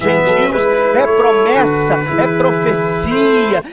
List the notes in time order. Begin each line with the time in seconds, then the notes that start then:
0.00 E3 B3 G#4 E5
0.24 F#3 A4
0.50 G#3 E4 B4
1.02 A3 A4 C#5
1.54 D3 F#4 B4
2.06 E3 E4 G#4
3.08 A3 A4 C5